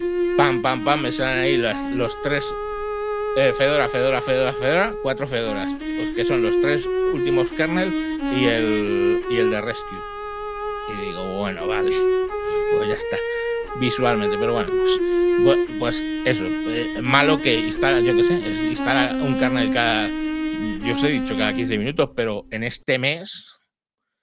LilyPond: \new Staff \with { instrumentName = "viola" } { \time 4/4 \tempo 4 = 88 f'4 dis'4 f'8 cis'8 gis'4~ | gis'1 | cis'8 dis'8 f'4 fis'8 f'8 dis'4 | cis'8 dis'8 f'8 fis'8 gis'2~ |
gis'4 fis'4 gis'4 ais'4 | gis'4. fis'8 f'4 dis'4~ | dis'4 cis'8 dis'8 f'4 dis'8 cis'8 | c'4 dis'4. cis'8 c'4 | }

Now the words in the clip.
pam, pam, pam, me salen ahí las, los tres eh, Fedora, Fedora, Fedora, Fedora, cuatro Fedoras, que son los tres últimos kernel y el, y el de Rescue. Y digo, bueno, vale, pues ya está, visualmente, pero bueno, pues, pues eso, eh, malo que instala, yo qué sé, instala un kernel cada, yo os he dicho cada 15 minutos, pero en este mes